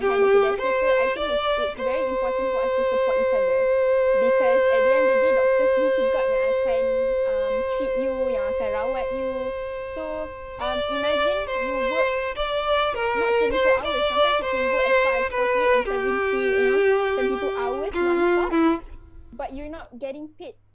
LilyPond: \new Staff \with { instrumentName = "violin" } { \time 4/4 \tempo 4 = 102 g'4 c''4 d''4 c''4~ | c''1~ | c''1~ | c''1~ |
c''2 d''4. c''8~ | c''4 d''4 ais'4 c''8 d''8~ | d''8 c''4. b'4 g'4~ | g'2~ g'8 f'4 e'8 | }